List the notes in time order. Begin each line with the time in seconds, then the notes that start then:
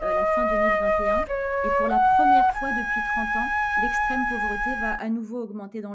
0.00 D#5
1.28 C#5
1.89 F#5
2.53 G#5